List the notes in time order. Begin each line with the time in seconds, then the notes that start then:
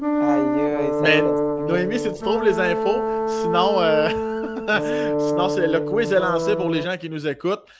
0.00 D4
0.70 D3
2.20 A3
4.72 D3
6.14 E3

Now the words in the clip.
Aïe, aïe, ça Mais Noémie, si tu trouves les infos, sinon, euh, sinon c'est le quiz est lancé pour les gens qui nous écoutent.